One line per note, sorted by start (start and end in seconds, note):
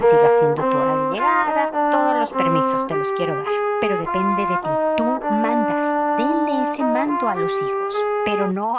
0.00 0.57 A#3
0.59 1.17 C4
1.17 1.46 F4
1.47 1.72 D#4
1.72 2.30 D4
2.33 2.90 C4
2.90 3.45 G4
3.45 4.03 G#4
4.05 4.63 F4
4.63 5.21 D#4
5.21 6.78 D4
6.78 7.07 D#4
7.07 7.35 F4
7.35 7.93 G4
7.93 8.50 G#4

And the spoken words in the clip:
siga siendo tu hora de llegada. Todos los permisos te los quiero dar. Pero depende de ti. Tú mandas. Denle ese mando a los hijos pero no